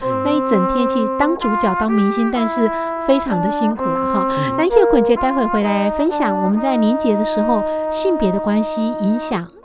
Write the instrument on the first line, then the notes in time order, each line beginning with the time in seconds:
trombone
0.00 C4
1.40 F4
1.88 G4
2.35 E4
3.28 D4
3.76 C4
4.69 A#3
5.15 F4
5.63 D#4
6.09 D4
6.54 D#4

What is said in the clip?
嗯那一整天去当主角当明星，但是非常的辛苦啦哈。嗯那叶坤姐待会回来分享，我们在年节的时候性别的关系影响，